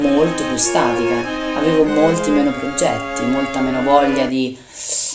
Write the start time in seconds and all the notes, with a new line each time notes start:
0.00 C4 D#4 D#5 G#5
0.58 A#3 F4
0.64 C#5
1.22 C4 D#4 D#5
1.82 G#3 G#4 C5 F#5
2.16 F5
2.44 C#4 C#5
3.70 D4
3.97 B4